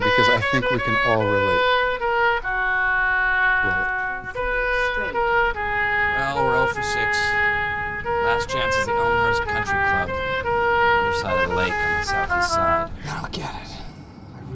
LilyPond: \new Staff \with { instrumentName = "oboe" } { \time 4/4 \tempo 4 = 149 b'4 cis''8 b'8 cis''4 b'4~ | b'4 ais'4 fis'2~ | fis'2~ fis'8. b'4~ b'16~ | b'8. ais'4 gis'2 ais'16~ |
ais'8. gis'2.~ gis'16 | ais'4 c''4 ais'4. gis'8 | g'4 c''4 ais'2 | c''8 ais'8 gis'4 g'8 f'8 e'4 | }